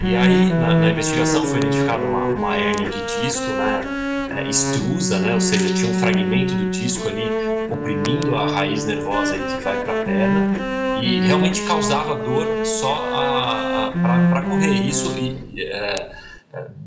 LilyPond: \new Staff \with { instrumentName = "cello" } { \time 4/4 \tempo 4 = 125 fis4 e4 dis4 cis4 | b,4 gis4 ais4 c'4 | cis'4 cis4 fis2~ | fis2~ fis8 a4. |
d2. d'8 c'8 | b8 a8 g4 c'4 fis4 | gis4 a2 b4 | c'4 f4 g4 c4 | }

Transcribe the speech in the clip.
E aí, na, na investigação, foi identificada uma, uma hérnia de disco, né? É, extrusa, né? ou seja, tinha um fragmento do disco ali comprimindo a raiz nervosa aí que vai para a perna e realmente causava dor só para correr. Isso e, é, é,